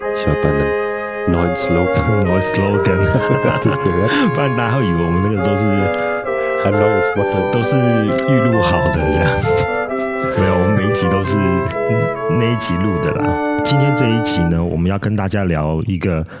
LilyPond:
<<
  \new Staff \with { instrumentName = "trumpet" } { \time 4/4 \tempo 4 = 132 dis''2. f''4~ | f''4 dis''4 ais'4 c''4 | cis''2.~ cis''8. f''16~ | f''4.~ f''16 e''4 f''4 g''16~ |
g''4.~ g''16 e''4 a''4 g''16~ | g''8. f''4 e''4 d''4~ d''16~ | d''8. c''4 e''4 cis''4~ cis''16~ | cis''4 fis''4 f''4 fis''4 | }
  \new Staff \with { instrumentName = "horn" } { \time 4/4 c''2. cis''4~ | cis''8 c''8 ais'2 gis'4~ | gis'2.~ gis'8. cis''16~ | cis''8. d''4 c''2 b'16~ |
b'8. d''4 c''2 b'16~ | b'8. c''8 d''8 e''8 c''4. b'16~ | b'8. g'4 b'4 a'4~ a'16~ | a'1 | }
  \new Staff \with { instrumentName = "trombone" } { \time 4/4 gis'1 | cis'4 dis'4 e'8 dis'4. | f'2.~ f'8. gis'16~ | gis'4.~ gis'16 g'4 a'4 d'16~ |
d'8. g'2 f'8 e'8 d'16~ | d'8. a'4 g'4 a'4 g'16~ | g'16 f'8 e'2.~ e'16~ | e'4 d'2. | }
  \new Staff \with { instrumentName = "tuba" } { \time 4/4 gis2. cis'8 c'8 | ais8 gis8 fis4 g4 gis4 | cis2.~ cis8. cis'16~ | cis'8. b4 ais4 a4 g16~ |
g8. b4 c'4 f4 g16~ | g8. a8 b8 c'4 f4 g16~ | g8. c4 gis4 a4~ a16~ | a4 d'2. | }
>>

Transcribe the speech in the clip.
Ich habe einen neuen Slogan. neues Slogan，Hast du es gehört? 不然大家会以为我们那个都是 Ein neues Motto. 都是预录好的这样。没有，我们每一集都是嗯那一集录的啦。今天这一集呢，我们要跟大家聊一个